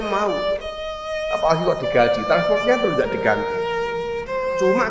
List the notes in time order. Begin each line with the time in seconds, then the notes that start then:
0.00 D#5
0.28 D5
0.60 D#5
1.82 D5
3.03 A#4
4.26 C5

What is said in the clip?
mau. Apalagi kok digaji, transportnya terus tidak diganti. Cuma